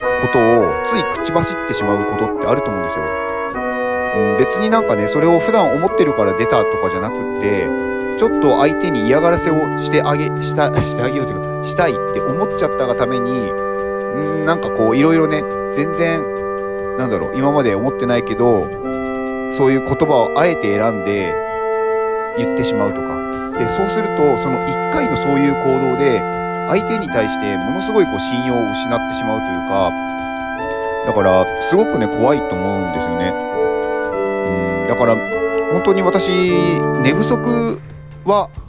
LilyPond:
<<
  \new Staff \with { instrumentName = "trumpet" } { \time 4/4 \tempo 4 = 51 dis''8 cis''8 b'4 cis''4 dis''4 | e''4 cis''4 b'4 a'4~ | a'4 d''2.~ | d''1 |
e''1 | f''2. g''4~ | g''2 a''8 g''8 fis''4~ | fis''4 e''2 d''4 | }
  \new Staff \with { instrumentName = "horn" } { \time 4/4 b'8 ais'8 gis'4. ais'8 b'4~ | b'4 a'4 g'2 | fis'2 b'2~ | b'1 |
c''1~ | c''1~ | c''2 a'2 | b'2 a'8 g'8 fis'4 | }
  \new Staff \with { instrumentName = "trombone" } { \time 4/4 fis'4 gis'8 fis'8 e'4 fis'4 | e'2 d'2~ | d'2 g'2~ | g'1~ |
g'2 a'4 ais'8 g'8 | a'2. e'4~ | e'2. d'4~ | d'2 cis'4 a4 | }
  \new Staff \with { instrumentName = "tuba" } { \time 4/4 b4 e'8 dis'8 cis'4 b8 a8 | gis4 a4 b8 c'8 d'4 | d2 g2~ | g1 |
c'4 ais4 a4 c'4 | f2. c'4~ | c'2 cis'4 d'8 cis'8 | b8 a8 g4 a4 d4 | }
>>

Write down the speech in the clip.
ことをつい口走ってしまうことってあると思うんですよ。うん、別になんかねそれを普段思ってるから出たとかじゃなくってちょっと相手に嫌がらせをしてあげした してあげようというかしたいって思っちゃったがためにんなんかこういろいろね全然なんだろう今まで思ってないけどそういう言葉をあえて選んで言ってしまうとか でそうするとその1回のそういう行動で 相手に対してものすごいこう信用を失ってしまうというかだからすごくね怖いと思うんですよね。うんだから本当に私寝不足は